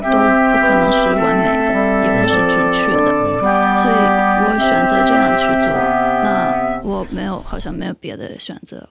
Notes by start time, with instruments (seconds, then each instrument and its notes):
0.00 clarinet C4, oboe G4, flute E5
0.07 bassoon C4
0.59 bassoon B3
1.15 bassoon A3, oboe A4
1.72 bassoon G3
2.28 bassoon F3, flute D5
2.88 bassoon D3
3.40 bassoon G3, clarinet B3, oboe G4
4.56 bassoon C3, clarinet C4, flute E5
5.70 clarinet B3